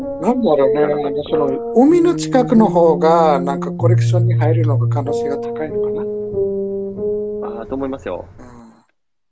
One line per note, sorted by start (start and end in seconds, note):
0.00 0.60 C#4
0.60 1.23 A3
1.29 1.88 A#3
1.88 2.51 D#3
2.54 3.80 F3
3.80 5.05 A#2
5.05 5.68 A#3
5.68 6.32 G#3
6.32 6.95 G3
6.96 7.59 G#3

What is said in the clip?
なんだろうね、その海の近くの方がなんかコレクションに入るのが可能性が高いのかな。ああ、と思いますよ。